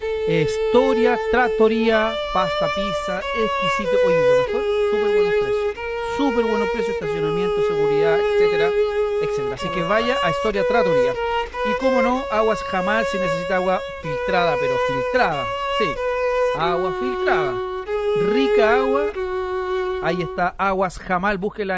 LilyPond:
\new Staff \with { instrumentName = "violin" } { \time 4/4 \tempo 4 = 94 a'2. d''4~ | d''4 cis''4 b'4 gis'4~ | gis'4 ais'2 gis'4~ | gis'2. cis''4~ |
cis''8 b'4 ais'8 b'8 c''8 cis''4~ | cis''2 b'2 | cis''4 b'4 fis'2 | gis'2 fis'2 | }